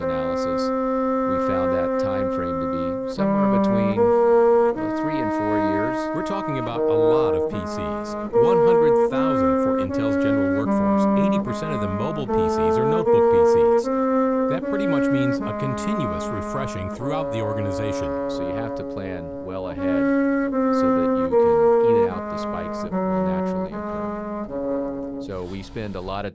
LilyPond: \new Staff \with { instrumentName = "bassoon" } { \time 4/4 \tempo 4 = 76 c'1 | g4 ais4 dis'2~ | dis'8 dis4 gis4 ais4 c'8~ | c'8 cis'4 g4 gis4 a8~ |
a8 ais4 c'4 cis'4 gis8~ | gis4. cis2~ cis8~ | cis4 cis'4 c'4 ais4 | gis4 fis4 gis4 cis4 | }